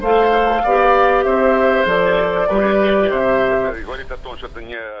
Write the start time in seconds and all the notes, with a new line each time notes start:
0.00 A3 A4 C5 F5
0.63 B3 G4 D5
1.23 C4 C5 E5
1.85 F3 A4 D5
2.48 G3 G4 B4
3.09 C3 C5 E5